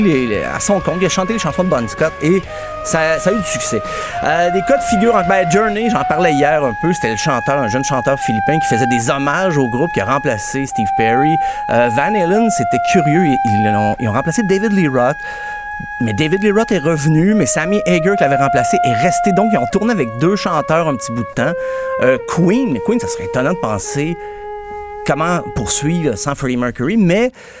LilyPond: \new Staff \with { instrumentName = "flute" } { \time 4/4 \tempo 4 = 73 cis''2. dis''4~ | dis''4 f''2 fis''4 | gis''2 g''4 gis''4~ | gis''4 g''4 gis''4 f''4 |
g''4 gis''2.~ | gis''4 dis''4 f''2 | cis''2 c''4 ais'4~ | ais'4 gis'2. | }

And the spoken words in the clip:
les, les- à son compte, il a chanté les chansons de Bon Scott et ça, ça a eu du succès. Euh, des cas de figure, en- ben, Journey, j'en parlais hier un peu, c'était le chanteur, un jeune chanteur philippin qui faisait des hommages au groupe, qui a remplacé Steve Perry. Euh, Van Halen, c'était curieux, ils, ils ont, ils ont remplacé David Lee Roth. Mais David Lee Roth est revenu, mais Sammy Hager, qui l'avait remplacé, est resté. Donc, ils ont tourné avec deux chanteurs un petit bout de temps. Euh, Queen, Queen, ça serait étonnant de penser comment poursuivre sans Freddie Mercury, mais